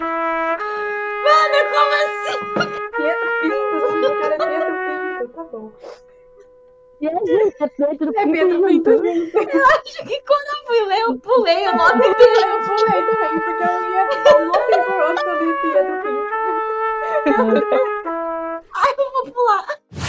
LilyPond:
\new Staff \with { instrumentName = "trumpet" } { \time 4/4 \tempo 4 = 103 e'4 gis'2.~ | gis'4 ais'4 gis'4. fis'8~ | fis'4 b'2.~ | b'1~ |
b'1 | a'1~ | a'4 b'4 d''8 cis''8 fis'8 gis'8 | a'2 gis'4 e'4 | }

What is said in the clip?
Mano, como assim? Pietro Pinto, o nome do cara é Pietro Pinto, tá bom. E a gente, é Pedro é Pedro Pinto. Eu acho que quando eu fui ler, eu pulei o nome dele. Eu pulei também, porque eu ia ficar um tempo antes quando eu Pietro Pinto. Ai, eu vou pular.